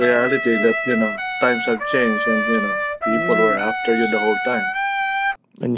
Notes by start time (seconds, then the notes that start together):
0.00 E5
1.17 F#5
1.79 D5
3.01 E5
3.58 F#5
4.74 G5